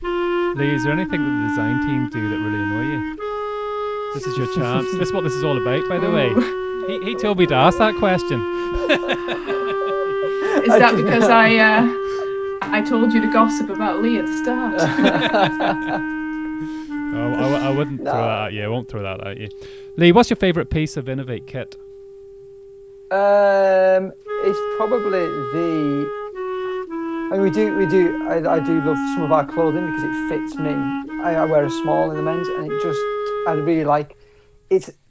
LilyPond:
\new Staff \with { instrumentName = "clarinet" } { \time 4/4 \tempo 4 = 57 f'8 dis'8 d'4 dis'4 gis'4 | fis'2. f'4~ | f'4 g'2. | d'4 dis'2. |
d'4 g'2.~ | g'2. gis'4~ | gis'4 fis'8 e'8 dis'4 cis'4 | dis'4 cis'8 dis'8 e'8 fis'8 gis'4 | }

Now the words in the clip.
Lee, is there anything that the design team do that really annoy you? This is your chance. this is what this is all about, by the Ooh. way. He, he told me to ask that question. is that because I uh, I told you to gossip about Lee at the start? oh, I, I wouldn't no. throw that at you. I won't throw that at you. Lee, what's your favourite piece of Inov-8 kit? Um, it's probably the. I mean, we do, we do. I, I do love some of our clothing because it fits me. I, I wear a small in the men's, and it just I really like. It's